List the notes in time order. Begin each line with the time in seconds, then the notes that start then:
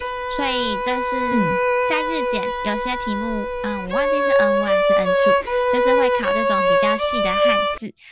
0.00 B4
3.90 C#5
4.66 D5
5.04 C#5
5.46 B4
6.22 C#5
6.98 D5